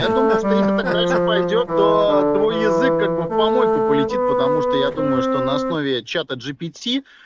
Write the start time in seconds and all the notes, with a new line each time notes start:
0.01 A3
0.41 G3
0.83 F3
1.67 E3
2.06 D3
2.48 E3
3.29 A3
4.08 B3
4.95 C4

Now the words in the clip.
Я думаю, что если так дальше пойдет, то твой язык как бы в помойку полетит, потому что я думаю, что на основе чата GPT